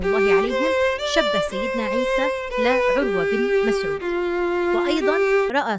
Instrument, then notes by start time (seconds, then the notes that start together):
violin
0.02 G4
0.49 C5
0.98 D5
1.51 C5
2.50 B4
3.00 G4
4.00 F4
5.00 G4